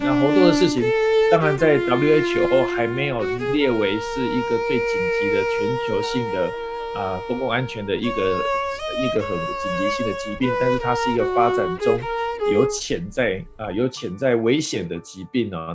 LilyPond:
\new Staff \with { instrumentName = "violin" } { \time 4/4 \tempo 4 = 150 d'2 a'4. g'8 | f'1 | fis'8 gis'8 ais'2.~ | ais'1~ |
ais'1 | cis''2 dis''4 cis''4~ | cis''2 b'4 ais'4 | fis'4. gis'8 ais'4 gis'4 | }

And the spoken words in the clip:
那猴痘的事情，当然在 WHO 还没有列为是一个最紧急的全球性的 啊公共安全的一个一个很紧急性的疾病，但是它是一个发展中有潜在啊有潜在危险的疾病啊。